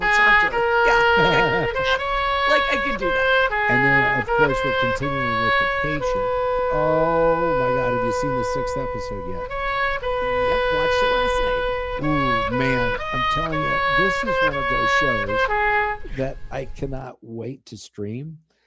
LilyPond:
\new Staff \with { instrumentName = "oboe" } { \time 4/4 \tempo 4 = 120 gis'4 ais'2~ ais'8 c''8 | cis''2 c''4 gis'4~ | gis'8 ais'8 c''4 cis''2 | b'1~ |
b'2. cis''4 | b'1 | cis''4 b'4 dis''4 cis''4~ | cis''8 c''8 cis''4. c''8 gis'4 | }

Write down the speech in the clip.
Let's talk to her. Yeah, like I could do that. Like I could do that. and then of course we're continuing with the patient. Oh my God, have you seen the sixth episode yet? Yep, watched it last night. Ooh, man, I'm telling you, this is one of those shows that I cannot wait to stream.